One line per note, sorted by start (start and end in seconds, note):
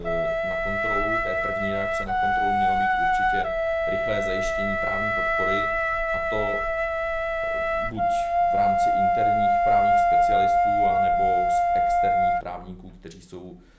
0.03 2.06 E5
2.06 3.43 F#5
3.43 7.91 E5
7.97 12.41 F5